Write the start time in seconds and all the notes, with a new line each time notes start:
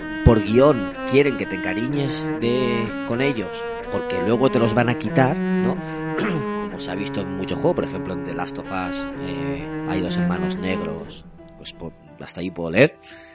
0.00 D#4
0.48 C#4
0.95 C4
1.22 C#4
1.42 D#4
1.94 D#3
2.41 G#3
2.87 C#4
3.14 B3
3.36 A#3
3.84 B3
4.31 G#3
4.80 D#3
5.09 E3
5.29 F#3
5.76 D#3
6.22 G#3
6.74 C#3
8.65 C#4
9.15 C#3
9.58 D#3
10.08 F3
10.32 F#3
10.55 G#3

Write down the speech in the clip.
por guion quieren que te encariñes de con ellos porque luego te los van a quitar, ¿no? Como se ha visto en muchos juegos, por ejemplo en The Last of Us eh, hay dos hermanos negros, pues hasta ahí puedo leer,